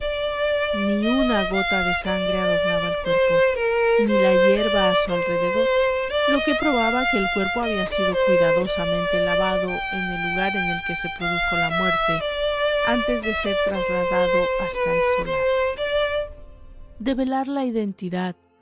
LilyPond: \new Staff \with { instrumentName = "violin" } { \time 4/4 \tempo 4 = 118 d''2 dis''4 f''4 | d''2 c''4 ais'4 | c''4 d''4 c''2 | d''8 dis''8 f''2 dis''8 d''8 |
c''4 d''2 g''4~ | g''2 f''4 e''4 | d''2 e''8 d''8 c''4~ | c''4 b'4 c''4 d''4 | }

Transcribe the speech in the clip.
Ni una gota de sangre adornaba el cuerpo, ni la hierba a su alrededor, lo que probaba que el cuerpo había sido cuidadosamente lavado en el lugar en el que se produjo la muerte, antes de ser trasladado hasta el solar. Develar la identidad